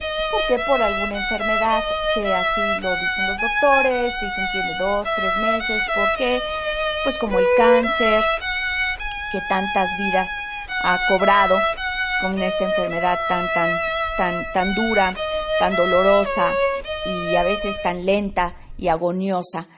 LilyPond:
\new Staff \with { instrumentName = "violin" } { \time 4/4 \tempo 4 = 107 dis''4 e''4 fis''8 e''8 dis''4 | e''4 fis''4 gis''4 fis''4~ | fis''4 e''4 fis''8 e''8 dis''4~ | dis''4 b'4 e''4 fis''4 |
gis''2. fis''4 | e''4 fis''4 dis''4 e''4~ | e''2 fis''4 dis''4 | e''4 cis''4 dis''2 | }